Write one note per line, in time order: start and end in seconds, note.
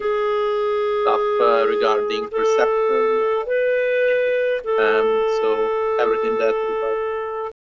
0.00 2.29 G#4
2.31 3.46 A4
3.46 4.61 B4
4.64 7.52 A4